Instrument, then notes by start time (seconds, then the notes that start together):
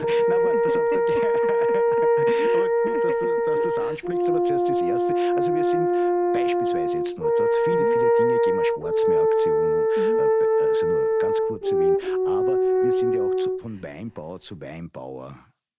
horn
0.00 A#4
4.03 F4
7.20 A#4
8.81 A4
11.61 G4
12.03 F#4